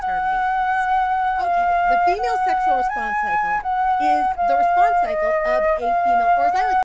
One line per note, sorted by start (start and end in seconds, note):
0.00 1.42 F#5
1.42 2.15 F5
2.16 2.88 F#5
2.88 3.61 G#5
3.62 4.34 F#5
4.36 5.06 F5
5.06 5.78 D#5
5.80 6.50 F5
6.50 6.83 F#5